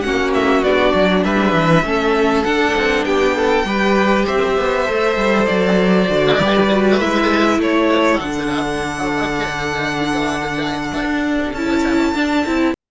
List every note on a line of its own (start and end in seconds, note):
0.00 0.62 A#3
0.00 0.64 C#4
0.00 1.24 F#4
0.00 0.30 F#5
0.33 0.63 E5
0.62 0.93 B3
0.62 1.84 D4
0.62 1.23 D5
0.94 1.24 F#3
1.23 1.53 G3
1.23 1.84 B4
1.23 2.43 E5
1.53 1.83 E3
1.83 2.44 A3
1.83 2.44 C#4
1.83 3.05 A4
2.43 3.65 D4
2.43 2.75 D4
2.43 3.04 F#5
2.76 3.05 C4
3.04 3.64 B3
3.04 3.35 G4
3.04 4.25 G5
3.35 3.65 A4
3.64 4.25 G3
3.64 4.86 G4
3.64 4.25 B4
4.25 4.57 C4
4.25 6.37 C5
4.25 5.45 E5
4.57 4.88 B3
4.86 5.16 A3
4.86 6.07 A4
5.16 5.46 G3
5.45 6.09 F#3
5.45 6.97 D5
6.08 6.38 D3
6.08 6.37 F#4
6.37 6.99 G3
6.37 6.68 G4
6.37 7.60 B4
6.70 7.00 F#4
6.99 7.58 G#3
6.99 8.21 E4
6.99 7.60 E5
7.58 8.18 A3
7.58 12.74 A4
7.58 8.19 C#5
8.19 10.92 D3
8.19 11.55 D4
8.19 11.53 F#5
10.94 11.53 D4
11.53 12.13 C#4
11.53 12.15 E4
11.53 12.74 A5
12.14 12.44 D4
12.14 12.45 D4
12.45 12.74 C4
12.45 12.74 E4